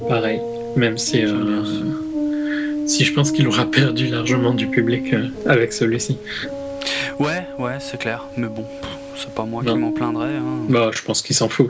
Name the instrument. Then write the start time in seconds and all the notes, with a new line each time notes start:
tuba
0.00 A#3
1.06 D#4
2.12 D4
3.20 D#4
4.26 C4
5.34 G#3
6.42 C#4
9.66 D#4